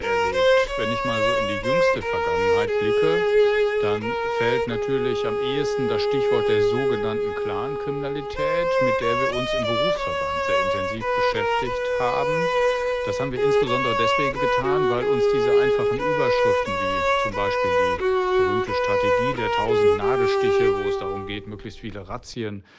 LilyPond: \new Staff \with { instrumentName = "violin" } { \time 4/4 \tempo 4 = 90 ais'8 c''8 cis''4. c''8 ais'4 | gis'2 ais'4 gis'4~ | gis'1~ | gis'8 c''4 cis''8 dis''8 d''8 cis''4~ |
cis''8 b'8 ais'8 b'2~ b'8 | gis'8 cis''4 b'8 fis'8 gis'4. | b'4 cis''4 b'4 fis'4 | b'4 ais'8 gis'8 g'2 | }